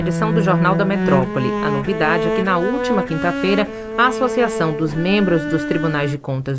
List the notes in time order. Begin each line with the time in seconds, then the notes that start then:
0.00 E3
0.92 F#3
1.23 G#3
1.85 A3
2.46 B3
3.08 C#4
3.65 A3
4.94 D4